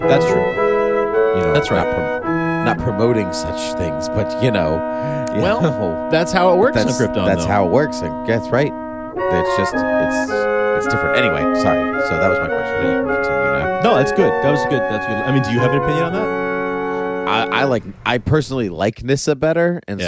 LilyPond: <<
  \new Staff \with { instrumentName = "trumpet" } { \time 4/4 \tempo 4 = 108 e''2 fis''2 | gis''4 fis''2.~ | fis''1~ | fis''1~ |
fis''8 ais''4 gis''4 fis''4 f''8~ | f''8 dis''4 f''4 fis''4 f''8~ | f''8 fis''8 gis''8 a''4 gis''4.~ | gis''8 fis''2.~ fis''8 | }
  \new Staff \with { instrumentName = "horn" } { \time 4/4 gis'8 a'8 b'4 cis''4 b'4~ | b'1~ | b'1~ | b'1~ |
b'8 cis''4 dis''4 c''4 cis''8~ | cis''8 dis''4 cis''2~ cis''8~ | cis''1 | b'4 a'2. | }
  \new Staff \with { instrumentName = "trombone" } { \time 4/4 b4 e'2 dis'4 | e'4 dis'2.~ | dis'1~ | dis'1~ |
dis'8 fis'8 f'8 dis'4 gis'4.~ | gis'2~ gis'8 ais'4 gis'8~ | gis'8 fis'2.~ fis'8 | f'4 cis'2. | }
  \new Staff \with { instrumentName = "tuba" } { \time 4/4 e8 fis8 gis4 a4 b4 | e4 b2.~ | b1~ | b1~ |
b8 fis'4 c'4 gis4 cis'8~ | cis'8 c'4 cis'4 ais8 c'8 cis'8~ | cis'8 fis8 gis8 ais8 b8 cis'4. | cis4 fis2. | }
>>